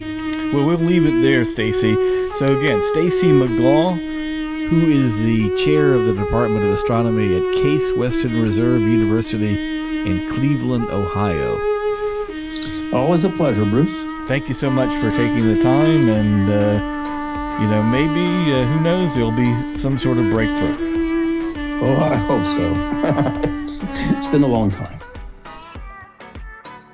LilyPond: \new Staff \with { instrumentName = "viola" } { \time 4/4 \tempo 4 = 78 dis'4 e'4 fis'4 gis'4 | fis'8 e'8 dis'2 fis'4 | gis'4 fis'4. e'16 dis'16 e'4 | dis'2 gis'2 |
dis'2. d'4 | e'4 d'2.~ | d'2 e'8 d'8 e'4 | d'2. cis'4 | }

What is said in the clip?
Well, we'll leave it there, Stacy. So again, Stacy McGaugh, who is the chair of the Department of Astronomy at Case Western Reserve University in Cleveland, Ohio. Always a pleasure, Bruce. Thank you so much for taking the time, and uh, you know, maybe uh, who knows, there'll be some sort of breakthrough. Oh, I hope so. it's, it's been a long time.